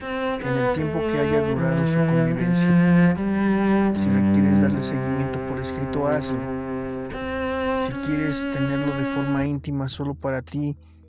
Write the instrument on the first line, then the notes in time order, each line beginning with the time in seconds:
cello
0.00 C4
0.42 B3
0.78 A3
1.56 E3
2.40 F3
3.16 G3
3.94 G2
4.73 C3
7.13 C4
7.91 C#4